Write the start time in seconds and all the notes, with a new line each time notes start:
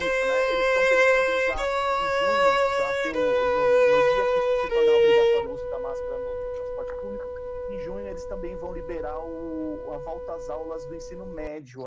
0.00 C5
1.57 C#5
3.13 B4
4.69 A#4
5.45 B4